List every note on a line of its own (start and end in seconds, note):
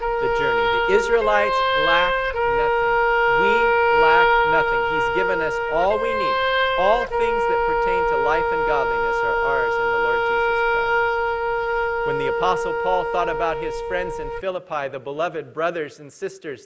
0.00 1.18 A#4
1.20 2.34 C5
2.34 5.87 A#4
5.89 7.07 C5
7.10 14.42 A#4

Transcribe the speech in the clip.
the journey. The Israelites lacked nothing. We lack nothing. He's given us all we need. All things that pertain to life and godliness are ours in the Lord Jesus Christ. When the Apostle Paul thought about his friends in Philippi, the beloved brothers and sisters